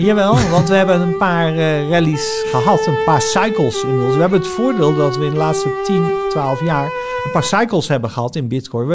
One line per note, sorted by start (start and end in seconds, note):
0.00 2.12 G4
2.12 3.73 A4
3.73 4.26 G4
4.30 5.35 F#4
5.35 6.42 G4
6.45 7.52 B4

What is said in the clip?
Jawel, want we hebben een paar eh, rallies gehad. Een paar cycles inmiddels. We hebben het voordeel dat we in de laatste 10, 12 jaar... een paar cycles hebben gehad in bitcoin.